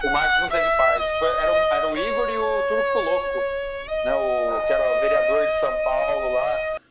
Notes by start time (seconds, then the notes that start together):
0.00 F#5
0.50 E5
0.98 D#5
1.95 C#5
3.88 D#5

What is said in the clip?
O, o Marcos não teve parte. Foi- era, o- era o Igor e o Turco Louco, né? O, que era o vereador de São Paulo lá.